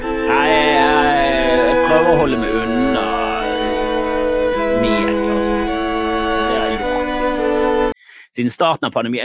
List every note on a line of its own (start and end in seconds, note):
0.00 1.12 C4
0.00 3.39 E4
0.00 1.13 A4
0.00 1.15 A5
1.12 2.25 B3
1.12 2.27 B4
1.12 2.28 G#5
2.25 4.51 A3
2.25 3.41 C#5
2.25 4.57 F#5
3.39 4.52 D#4
3.39 5.66 B4
4.53 5.66 G#3
4.53 6.80 E4
4.53 5.12 E5
5.12 7.92 F#5
5.66 6.79 A3
5.66 6.79 C#5
6.80 7.92 B3
6.80 7.92 D4
6.80 7.37 B4
7.37 7.92 A4